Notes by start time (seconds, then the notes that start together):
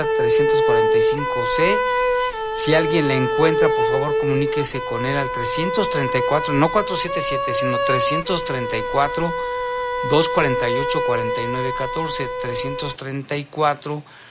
0.00 A4
1.18 B4
2.32 A4
4.72 B4
7.06 C#5
8.25 B4